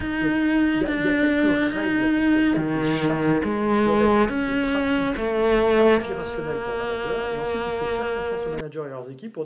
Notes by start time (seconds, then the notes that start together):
0.00 D#4
0.86 D4
1.71 D#4
2.56 D#3
3.44 G#3
4.28 C#4
5.16 A3
6.00 A#3